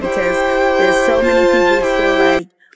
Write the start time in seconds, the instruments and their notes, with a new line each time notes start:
0.00 cello E4, viola G4, violin C5 G5
1.21 viola F4, cello F4, violin A5
1.80 cello E4, viola G4, violin G5